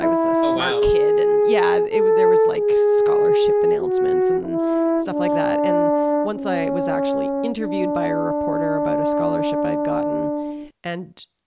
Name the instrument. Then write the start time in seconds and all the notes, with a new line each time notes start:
horn
0.00 E4
0.64 G#4
1.90 A4
2.53 G#4
3.78 F#4
4.43 E4
5.05 D4
6.33 C#4
7.58 D4